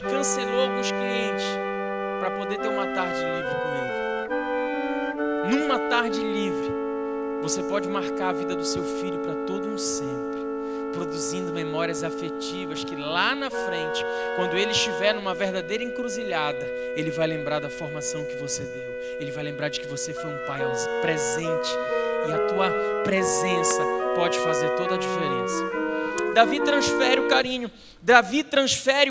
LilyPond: <<
  \new Staff \with { instrumentName = "trumpet" } { \time 4/4 \tempo 4 = 70 d''2. e''4 | fis''4 g''4 fis''4 e''4~ | e''1~ | e''2.~ e''8. fis''16~ |
fis''4.~ fis''16 dis''2~ dis''16~ | dis''2.~ dis''8 e''8 | fis''4 dis''4 e''4 cis''4 | dis''4 cis''4 b'4 ais'4 | }
  \new Staff \with { instrumentName = "clarinet" } { \time 4/4 b'2. c''4~ | c''4 b'4 a'2~ | a'1~ | a'2.~ a'8. cis''16~ |
cis''4.~ cis''16 b'2~ b'16~ | b'1 | cis''4 b'2 cis''4~ | cis''8 b'4 ais'4 gis'16 fis'16 f'4 | }
  \new Staff \with { instrumentName = "saxophone" } { \time 4/4 g'1 | a'4 d'2 cis'4~ | cis'1~ | cis'2.~ cis'8. fis'16~ |
fis'1~ | fis'1~ | fis'2 gis'4 fis'4~ | fis'4.~ fis'16 e'16 dis'8 f'16 dis'16 d'4 | }
  \new Staff \with { instrumentName = "bassoon" } { \time 4/4 g2. c'4 | b8 a8 b8 cis'8 d'4 a4~ | a1~ | a2.~ a8. ais16~ |
ais4.~ ais16 b2~ b16~ | b1 | ais4 b8 ais8 gis4 ais4 | b4 fis4 gis4 ais4 | }
>>